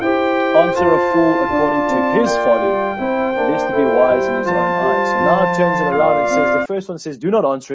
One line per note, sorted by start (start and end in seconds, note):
0.00 0.74 E4
0.00 0.74 G4
0.00 1.50 C5
0.00 0.75 G5
0.74 2.96 F4
0.74 1.10 F4
0.74 2.23 A5
1.10 1.48 E4
1.50 1.87 D4
1.50 2.98 D5
1.88 2.25 C4
2.25 2.60 A#3
2.25 4.46 G5
2.60 2.97 G3
2.97 3.36 C4
2.97 3.34 E4
2.97 5.94 C5
3.35 3.71 A#3
3.35 3.71 D4
3.71 4.08 A3
3.71 4.44 E4
4.10 4.45 G3
4.44 4.80 F3
4.44 6.66 F4
4.44 5.91 A5
4.80 5.17 G3
5.19 5.93 F3
5.91 6.30 A#3
5.91 6.66 D5
5.91 6.65 F5
6.30 6.66 C4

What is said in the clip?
Answer a fool according to his folly, lest he be wise in his own eyes. So now it turns it around and says the first one says, Do not answer